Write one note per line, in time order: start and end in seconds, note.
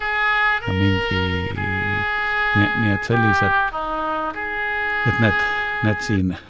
0.00 0.61 G#4
0.61 1.54 A#4
1.55 3.10 G#4
3.10 3.71 G4
3.71 4.33 D#4
4.34 6.19 G#4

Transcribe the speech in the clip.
Ja mingi, nii, nii et sellised, et need, need siin,